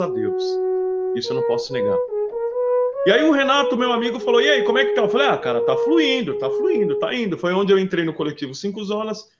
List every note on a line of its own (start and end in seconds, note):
0.00 1.24 F#4
1.24 1.66 A#4
1.69 2.08 B4
2.08 2.29 G#4
2.31 2.51 A#4
2.51 2.92 B4
2.92 3.11 C#5
3.11 3.32 D#5
3.34 3.55 C#5
3.55 3.76 B4
3.76 4.17 A#4
4.17 5.40 G#4
5.40 6.24 A#4
6.27 7.11 G#4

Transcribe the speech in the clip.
a Deus. Isso eu não posso negar. E aí o Renato, meu amigo, falou: "E aí, como é que tá?" Eu falei: "Ah, cara, tá fluindo, tá fluindo, tá indo". Foi onde eu entrei no coletivo Cinco Zonas.